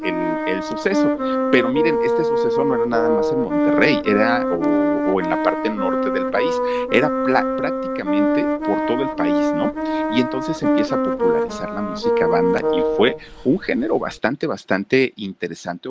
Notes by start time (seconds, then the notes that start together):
0.00 D#4
0.90 D4
1.17 C4
1.73 A#3
2.90 D#3
3.48 D4
4.03 C4
4.59 D4
5.19 D#4
5.76 C4
6.33 B3
6.87 C4
8.04 D4
8.59 D#4
9.16 D4
9.74 D#4
10.61 D4
10.88 C4
11.18 A#3
11.47 G#3
12.01 A#3
12.60 D#3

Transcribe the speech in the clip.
el, suceso. Pero miren, este suceso no era nada más en Monterrey, era o en la parte norte del país, era prácticamente por todo el país, ¿no? Y entonces empieza a popularizar la música banda y fue un género bastante, bastante interesante